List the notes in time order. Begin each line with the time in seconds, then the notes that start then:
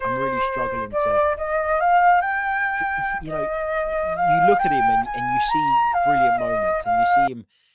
0.00 C5
0.92 D5
1.37 D#5
1.80 F5
2.21 G5
3.27 D#5
4.16 F5
4.59 G5
5.05 G#5
5.48 A#5
5.93 F5
6.37 D#5
6.84 F5